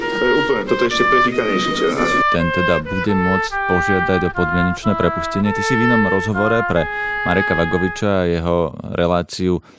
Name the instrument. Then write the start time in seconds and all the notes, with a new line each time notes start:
oboe
0.00 A#4
0.67 C5
0.89 D5
1.30 D#5
1.96 D5
2.38 C5
2.85 B4
3.07 A4
3.50 G4
4.34 F4
4.82 E4
5.43 A4
6.33 F4
6.74 G#4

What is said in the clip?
to je úplne, toto je ešte prefikanejší Černák. Ten teda bude môcť požiadať o podmienečné prepustenie. Ty si v inom rozhovore pre Mareka Vagoviča a jeho reláciu